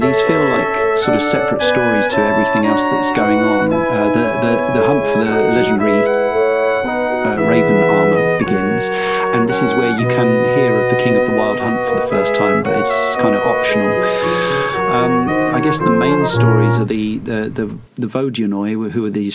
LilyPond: <<
  \new Staff \with { instrumentName = "trumpet" } { \time 4/4 \tempo 4 = 114 e''2 fis''4 gis''4 | a''4 ais''4 fis''4 gis''4~ | gis''2 fis''4 e''8 fis''8~ | fis''2 e''4. dis''8 |
cis''2 fis''4 dis''4~ | dis''2. e''4 | fis''8 e''8 dis''2 cis''4~ | cis''4 dis''8 cis''8 c''4 ais'4 | }
  \new Staff \with { instrumentName = "horn" } { \time 4/4 cis''2 d''2 | cis''2 b'2 | cis''2 fis'4 b'4 | cis''4 b'8 fis'8 gis'2 |
ais'2. fis'4~ | fis'2 b'2 | cis''4 b'2. | ais'4 c''8 ais'8 a'4 f'4 | }
  \new Staff \with { instrumentName = "trombone" } { \time 4/4 a'2. b'4 | e'4 fis'2 e'4~ | e'2 dis'4 e'4~ | e'4 dis'4 b2 |
fis'2 cis'4 b4~ | b2 fis'4 gis'4 | fis'2 gis'2 | fis'2 c'8 cis'16 dis'16 cis'4 | }
  \new Staff \with { instrumentName = "tuba" } { \time 4/4 a8 b8 cis'8 a8 d'8 cis'8 b4 | cis'4 d'4 dis'4 e'8 dis'8 | cis'8 b8 a8 gis8 a8 fis8 gis4 | a4 b4 e2 |
fis2. b,4~ | b,4 b4. ais8 gis4 | ais4 b8 ais8 gis8 fis8 f8 cis8 | fis8 f8 dis4 f4 ais,4 | }
>>